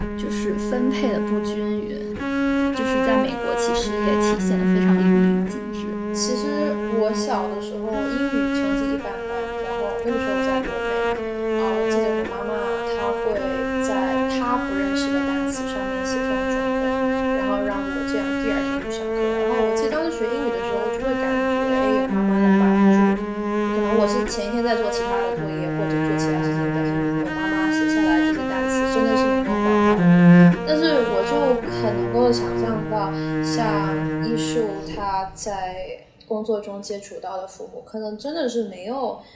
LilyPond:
\new Staff \with { instrumentName = "cello" } { \time 4/4 \tempo 4 = 55 gis2 cis'8 c'8 ais8 gis8 | fis4 gis2~ gis16 cis'8.~ | cis'16 ais4 c'8 ais8 a4 ais8.~ | ais16 c'4 cis'4 c'4.~ c'16~ |
c'16 cis'4 a4 ais4 c'8.~ | c'16 g4 gis4 ais4 dis8.~ | dis4 dis'4 c'4 gis8 f8 | ais4 ais,4 dis2 | }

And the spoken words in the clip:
就是分配的不均匀。就是在美国，其实也体现的非常淋漓尽致。其实我小的时候英语成绩一般般，然后那个时候在国内嘛，啊，我记得我妈妈她会在她不认识的单词上面写上中文，然后让我这样第二天去上课。然后我记得当时学英语的时候，就会感觉哎有妈妈的帮助，可能我是前一天在做其他的作业或者做其他事情，但是有妈妈写下来这些单词，真的是能够帮到我。但是我就很能够想象到，像艺术他在工作中接触到的父母，可能真的是没有